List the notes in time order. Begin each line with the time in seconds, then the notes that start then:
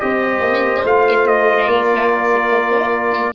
0.00 C4 G4 C5 D#5
0.40 A#3
0.84 A3 F4 F5
1.27 D#5
1.66 A#3 A#4 D5